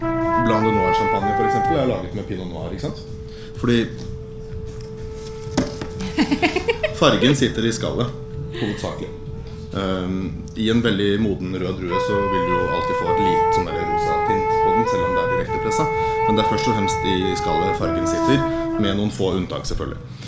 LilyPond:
\new Staff \with { instrumentName = "flute" } { \time 4/4 \tempo 4 = 101 e'4 a'4 g'4 a'4~ | a'1~ | a'1~ | a'1~ |
a'1 | b'2 a'4 gis'4 | a'4 b'4 a'2~ | a'4 gis'4 e'2 | }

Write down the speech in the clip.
Blanc de Noir-champagne eksempel, er laget med pinot noir. ikke sant? Fordi fargen sitter i skallet, hovedsakelig. Um, I en veldig moden rød drue så vil du jo alltid få et lite sånn rosa tint på den, selv om det er direktepressa. Men det er først og fremst i skallet fargen sitter, med noen få unntak, selvfølgelig.